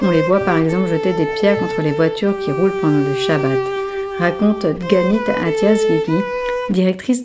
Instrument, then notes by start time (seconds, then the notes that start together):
violin
0.00 C5
0.32 G4
0.68 A4
2.21 G4
4.81 C5
5.13 B4
5.44 A4
6.07 B4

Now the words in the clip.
on les voit par exemple jeter des pierres contre les voitures qui roulent pendant le Shabbat, raconte Ganit Atias Gigi, directrice